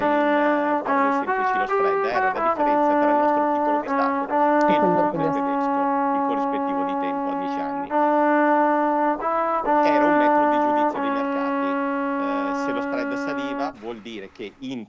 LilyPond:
\new Staff \with { instrumentName = "trombone" } { \time 4/4 \tempo 4 = 140 d'2 cis'4 fis'4 | g'4 fis'8 e'8 d'2~ | d'4 cis'4 d'2 | cis'1~ |
cis'2~ cis'8 d'4.~ | d'4. e'4 d'4.~ | d'4. cis'2~ cis'8~ | cis'1 | }